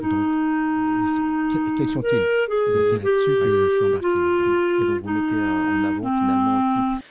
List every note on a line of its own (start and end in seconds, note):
0.00 2.00 D#4
2.00 2.48 A#4
2.48 2.98 G#4
3.02 4.00 G4
4.00 5.00 F4
5.03 6.00 D#4
6.00 7.00 C4